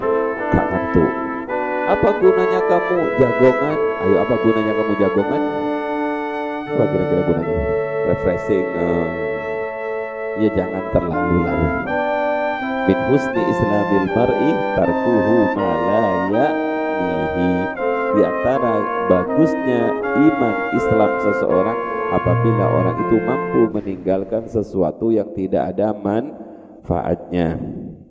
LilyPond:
<<
  \new Staff \with { instrumentName = "trumpet" } { \time 4/4 \tempo 4 = 81 a'2 b'4 cis''8 d''8 | e''4 cis''2 fis''4~ | fis''2 e''2~ | e''2. f''4 |
g''2 a''4 g''4 | a''4 ais''4 g''2 | f''8 dis''8 cis''4 dis''4 f''4~ | f''4 cis''2 c''4 | }
  \new Staff \with { instrumentName = "horn" } { \time 4/4 e'2 fis'8 gis'8 a'4 | b'4 a'2.~ | a'4 d''4 cis''2~ | cis''2. a'4 |
d''4 c''2 b'4 | c''4 d''4 ais'2 | c''4 ais'4. gis'4 ais'8 | c''4 ais'8 a'8 ais'4 a'4 | }
  \new Staff \with { instrumentName = "trombone" } { \time 4/4 c'8 d'8 e'4 d'4 e'4~ | e'2. d'4~ | d'4 a'2.~ | a'2~ a'8 e'8 f'8 e'8 |
d'4 e'4 f'4 d'4 | dis'4 f'4 dis'2 | c'4 f'4 dis'4 cis'4 | c'4 f'2. | }
  \new Staff \with { instrumentName = "tuba" } { \time 4/4 a8 b8 c'4 b4 a4 | gis4 a2 d'4~ | d'4 d4 a2~ | a2. d'8 c'8 |
b4 c'4 f4 g4 | c'4 ais4 dis'4 cis'4 | a4 ais4 c'4 cis'4 | a4 ais4 ais,4 f4 | }
>>